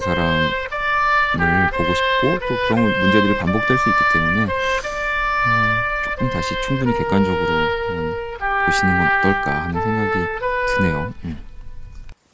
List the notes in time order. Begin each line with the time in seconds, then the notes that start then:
0.00 C5
0.71 D5
1.38 G4
1.71 C5
2.40 B4
2.76 C5
3.46 D5
4.47 C5
4.83 D5
6.17 C5
6.85 A#4
8.39 G4
9.73 A4
10.41 B4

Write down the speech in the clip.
사람을 보고 싶고 또 그런 문제들이 반복될 수 있기 때문에 어, 조금 다시 충분히 객관적으로 한번 보시는 건 어떨까 하는 생각이 드네요. 음.